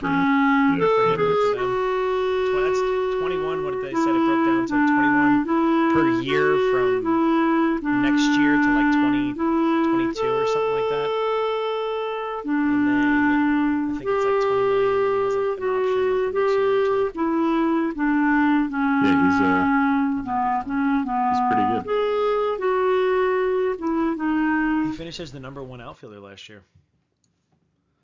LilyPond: \new Staff \with { instrumentName = "clarinet" } { \time 4/4 \tempo 4 = 77 cis'4 a'8 gis'8 fis'2~ | fis'4 e'4 d'4 e'4 | fis'4 e'4 d'2 | e'4 a'2. |
d'2 g'2 | fis'4 g'4 e'4 d'4 | cis'2 b8 cis'8 b4 | gis'4 fis'4. e'8 dis'4 | }